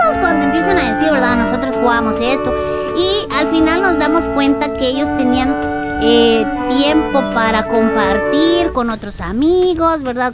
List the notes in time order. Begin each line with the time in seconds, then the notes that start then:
0.00 A3 C#4 A4 F5
0.27 G3
0.56 F3 D4
0.84 G5
1.09 G3 A#4 E5
1.65 A3 C#4 A4
1.90 D5
2.21 D3 F#4
3.25 A3 C#4 E5
4.89 D4 F#5
5.44 D3
6.00 D4
6.29 C#4
6.55 B3 B4
6.83 A3
7.10 G3 E5
7.64 A3 C#4 A4
7.90 D5
8.18 D3 F#4